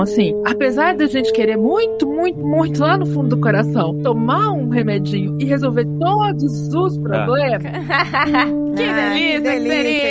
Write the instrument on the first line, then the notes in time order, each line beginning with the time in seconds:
tuba
0.00 G#3
1.16 A3
2.34 D3
8.23 D4